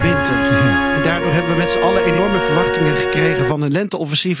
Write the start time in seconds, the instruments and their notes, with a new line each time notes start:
0.00 double bass C#4, cello F4, oboe G#4, clarinet C#5
1.16 double bass A#3, oboe A#4
2.34 cello F#4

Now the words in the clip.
winter. Ja. En daardoor hebben we met z'n allen enorme verwachtingen gekregen van een lenteoffensief.